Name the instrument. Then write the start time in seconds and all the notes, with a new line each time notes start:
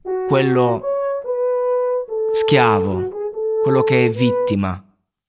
horn
0.05 F#4
0.80 C#5
1.24 B4
2.08 A4
2.90 F#4
3.11 G#4
3.33 A4
4.15 B4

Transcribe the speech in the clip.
quello schiavo, quello che è vittima,